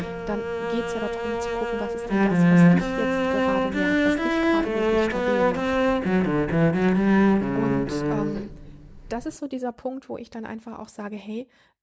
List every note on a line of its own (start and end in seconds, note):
0.00 2.09 A#3
2.09 2.30 G3
2.30 2.77 F3
2.79 3.73 C4
3.73 4.17 D4
4.17 4.64 E4
4.64 5.10 A3
5.11 5.55 B3
5.55 6.01 C4
6.04 6.25 F#3
6.25 6.48 D3
6.51 6.74 E3
6.74 6.95 F#3
6.95 7.40 G3
7.40 7.87 C#3
7.89 8.35 D3